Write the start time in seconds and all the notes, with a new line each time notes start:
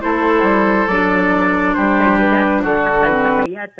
0.00 A3 E4 A4 C5
0.42 G3
0.87 F#3 D4 D5
1.73 G3 G4 C5
2.18 B4
2.61 D3 F#4 A4
3.03 C4 B4